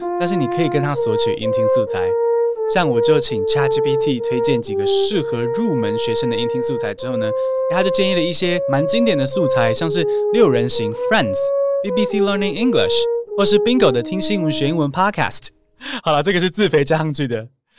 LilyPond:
\new Staff \with { instrumentName = "horn" } { \time 4/4 \tempo 4 = 129 f'2 ais'4 c''4 | ais'4. a'8 ais'4 a'4~ | a'4 ais'4 g'4 ais'4~ | ais'2. c''4~ |
c''2 cis''2 | c''4 gis'2 ais'8 b'8 | cis''4. b'8 g'8 gis'8 ais'4~ | ais'8 gis'4 g'8 dis'2 | }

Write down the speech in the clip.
但是你可以跟他索取音听素材。像我就请 ChatGPT 推荐几个适合入门学生的音听素材之后呢，他就建议了一些蛮经典的素材，像是六人行 Friends、BBC Learning English，或是 Bingo 的听新闻学英文 Podcast。好了，这个是自肥加上去的。